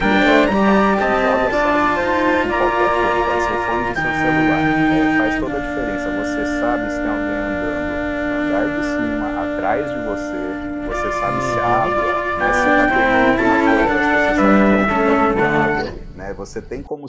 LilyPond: <<
  \new Staff \with { instrumentName = "trumpet" } { \time 4/4 \tempo 4 = 121 g''4 ais''4 a''2~ | a''4 ais''2. | g''2. f''4~ | f''1~ |
f''1~ | f''1~ | f''4 g''2 a''8 g''8 | fis''4 e''2 fis''4 | }
  \new Staff \with { instrumentName = "flute" } { \time 4/4 ais'8 c''8 d''4 dis''4 d''4 | c''4 d''2. | ais'1~ | ais'1~ |
ais'1~ | ais'2 d''2~ | d''2 c''8 ais'8 a'4~ | a'4 b'4 a'2 | }
  \new Staff \with { instrumentName = "cello" } { \time 4/4 d'4 g'2 f'4~ | f'1 | dis'2. d'4~ | d'1~ |
d'1~ | d'2 f'2~ | f'4. d'8 e'2 | d'2 cis'4 a4 | }
  \new Staff \with { instrumentName = "cello" } { \time 4/4 g8 a8 g4 c'4 d'4 | dis'4 ais2. | dis2. ais4~ | ais1~ |
ais1~ | ais1~ | ais4 b4 c'4 cis'4 | d'4 g4 a4 d4 | }
>>